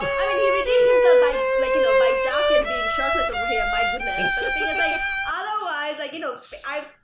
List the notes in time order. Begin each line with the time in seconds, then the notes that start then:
0.00 C#5
0.65 B4
1.32 C5
2.30 D5
2.64 E5
3.32 F5
3.98 G5